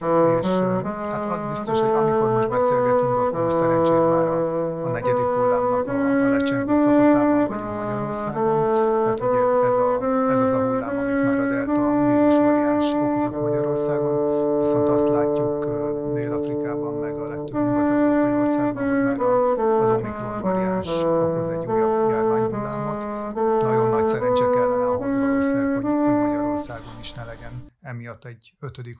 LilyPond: \new Staff \with { instrumentName = "bassoon" } { \time 4/4 \tempo 4 = 72 e8 fis8 gis4 a4 b4 | e2 b4 cis'4 | d'4 gis4 a4 b4 | c'4 cis'4 d'2 |
d1~ | d4 d'4. cis'8 b8 a8 | gis8 fis8 e4 a4 gis4 | a4 b4 cis'4 d'4 | }